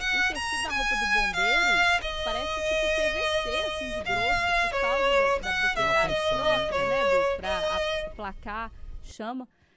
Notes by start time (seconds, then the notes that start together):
0.00 F#5
0.35 A#5
0.69 G#5
1.33 F5
2.01 D#5
4.05 F5
4.72 C#5
5.42 F#5
5.75 E5
6.08 D#5
6.71 C#5
7.44 D#5